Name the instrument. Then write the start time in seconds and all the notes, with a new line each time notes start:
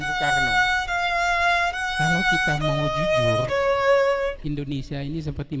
violin
0.00 F#5
0.87 F5
1.72 F#5
2.60 D#5
3.48 C#5